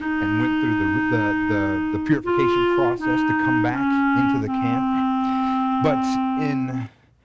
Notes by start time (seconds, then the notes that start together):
0.00 D#4
2.23 F4
2.97 D#4
3.71 C#4
4.43 C4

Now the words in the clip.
and went through the, the, the, the purification process to come back into the camp. But in